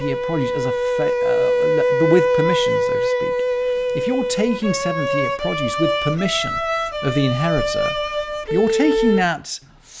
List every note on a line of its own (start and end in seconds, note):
0.00 4.62 B4
4.62 5.39 C#5
5.39 6.16 D5
6.18 6.92 E5
6.92 8.45 D5
8.47 9.23 A4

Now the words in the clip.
year produce as a fa- uh, with permission, so to speak. If you're taking seventh year produce with permission of the inheritor, you're taking that